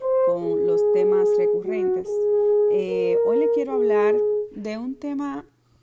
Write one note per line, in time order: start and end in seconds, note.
0.00 0.41 C5
0.41 1.63 G#4
1.63 2.04 F#4
2.05 2.86 G#4
2.87 3.68 A#4
3.68 4.49 G#4